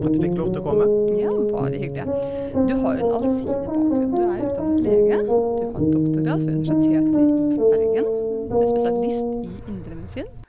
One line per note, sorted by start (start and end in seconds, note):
0.00 0.18 D#3
0.18 0.41 F3
0.43 0.67 F#3
0.68 1.59 G#3
1.59 2.05 C#3
2.05 2.51 C#4
2.54 2.99 C4
2.99 3.21 A#3
3.21 3.44 C4
3.46 3.67 C#4
3.67 3.90 D#4
3.90 4.12 C4
4.12 4.35 F4
4.39 4.58 C#4
4.58 4.81 D#4
4.85 5.28 G#3
5.28 5.74 A#3
5.77 6.67 D#3
6.67 7.13 D#4
7.13 7.58 D4
7.58 8.50 A3
8.50 9.43 A#3